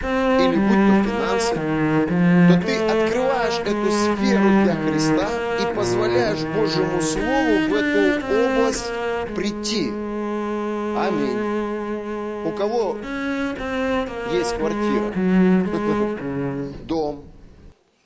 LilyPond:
\new Staff \with { instrumentName = "cello" } { \time 4/4 \tempo 4 = 115 c'4 g4 ais4 dis4 | f4 a4 ais4 gis4 | g4 dis4 ais4 ais,4 | dis4.~ dis16 dis'4 d'4 c'16~ |
c'8. ais4 gis2~ gis16~ | gis1~ | gis4 cis'4 c'4 ais4 | gis4 fis4 gis4 cis4 | }